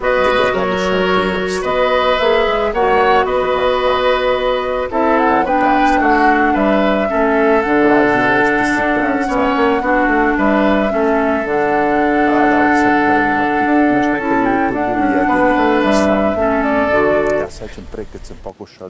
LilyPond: <<
  \new Staff \with { instrumentName = "flute" } { \time 4/4 \tempo 4 = 110 dis''4 cis''2 dis''4 | e''4 fis''4 dis''2~ | dis''4 e''8 fis''8 g''4 fis''4 | e''2 fis''2~ |
fis''2. e''4~ | e''4 fis''2.~ | fis''2 a''8 g''8 fis''4~ | fis''4 e''4. d''4. | }
  \new Staff \with { instrumentName = "oboe" } { \time 4/4 b'4 ais'2 b'4~ | b'4 cis''4 b'2~ | b'4 a'4 b'4 fis'4 | b'4 a'2.~ |
a'4 cis''4 fis'4 b'4 | a'1~ | a'1 | b'2 a'2 | }
  \new Staff \with { instrumentName = "clarinet" } { \time 4/4 fis'1 | gis'4 fis'2.~ | fis'4 e'4 d'2~ | d'4 cis'4 d'2~ |
d'4 cis'4 d'2 | cis'4 d'2.~ | d'2 e'4 d'4~ | d'2 cis'4 fis'4 | }
  \new Staff \with { instrumentName = "bassoon" } { \time 4/4 b4 fis2 b4 | ais8 gis8 ais4 b2~ | b4 c'4 b4 a4 | g4 a4 d2 |
d'8 cis'8 b8 ais8 b8 a8 g4 | a4 d2.~ | d4 d'4 cis'4 d'8 cis'8 | b8 a8 g4 a4 d4 | }
>>